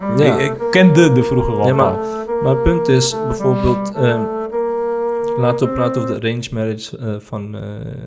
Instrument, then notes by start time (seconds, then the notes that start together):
bassoon
0.00 G3
0.26 A3
0.58 A#3
1.69 A3
2.26 A#3
3.10 A3
3.37 G3
3.93 A3
4.50 A#3
5.62 C4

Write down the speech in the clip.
Ja. Ik, ik kende de vroeger wel een maar, paar. maar het punt is bijvoorbeeld, ehm, laten we praten over de arranged marriage eh, van, eh,